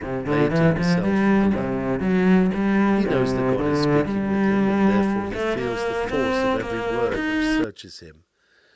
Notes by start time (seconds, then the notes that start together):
0.02 C3
0.25 D3
0.50 E3
0.78 F3
1.02 G3
1.54 C3
1.99 F#3
2.54 G3
3.07 C3
3.58 D3
4.05 G3
5.33 A3
5.58 A#3
6.09 C4
6.60 A#3
7.14 D#4